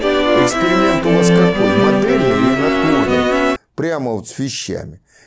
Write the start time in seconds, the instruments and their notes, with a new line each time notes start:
0.00 cello B3, viola D4, violin G4 D5
0.25 violin F4
0.50 viola C4, cello C4, violin E4 E5
1.02 cello F3, violin A4 D5
1.53 cello G3, viola B3, violin G4
2.05 cello C3, viola C4, violin E5
2.53 cello A#3, viola C#4, violin F#4
3.04 cello B3, viola B3, violin D#5
3.29 viola C#4, violin E5